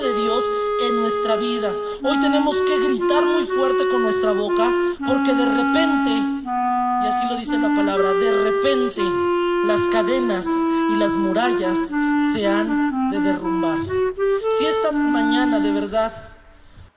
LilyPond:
\new Staff \with { instrumentName = "clarinet" } { \time 4/4 \tempo 4 = 121 gis'1 | cis'4 fis'4 f'4 fis'4~ | fis'4 f'4 cis'2~ | cis'4 b2 d'4 |
g'2 f'2~ | f'4 e'2 f'8 e'8 | d'4 e'8 d'8 c'8 d'8 e'4 | fis'8 g'8 a'4 d'2 | }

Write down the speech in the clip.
de Dios en nuestra vida. Hoy tenemos que gritar muy fuerte con nuestra boca, porque de repente y así lo dice la palabra, de repente las cadenas y las murallas se han de derrumbar. Si esta mañana de verdad